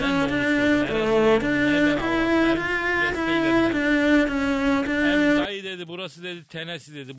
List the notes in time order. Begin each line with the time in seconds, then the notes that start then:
0.00 C#4
0.29 D4
0.89 A3
1.41 D4
2.00 E4
2.56 F4
3.14 E4
3.72 D4
4.27 C#4
4.86 D4